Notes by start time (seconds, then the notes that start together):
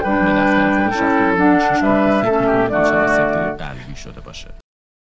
0.00 G3 B4 G5
0.06 D4
0.90 C#4 E4 A4
1.37 D4 F#5
1.81 G3 B4 E5
2.24 A3 C#4 A4
2.46 G4
2.68 D3 A3 F#4 D5